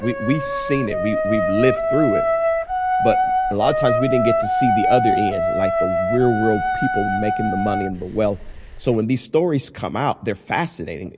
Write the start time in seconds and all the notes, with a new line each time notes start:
0.00 C#5
0.89 D#5
1.76 E5
2.66 F#5
3.58 D#5
3.99 E5
4.42 F#5
5.30 E5
6.18 F#5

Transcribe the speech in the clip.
We we've seen it. We we've lived through it. But a lot of times we didn't get to see the other end, like the real world people making the money and the wealth. So when these stories come out, they're fascinating.